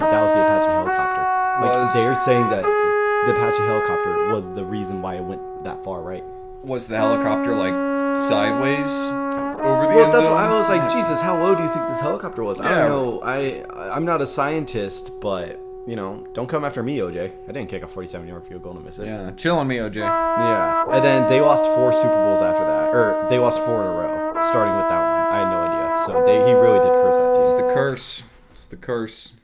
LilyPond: \new Staff \with { instrumentName = "trombone" } { \time 4/4 \tempo 4 = 69 dis'4 fis'2 gis'4~ | gis'4 fis'2. | cis'2. dis'4 | e'2 fis'2~ |
fis'1~ | fis'2. e'4 | dis'1 | e'2 b2 | }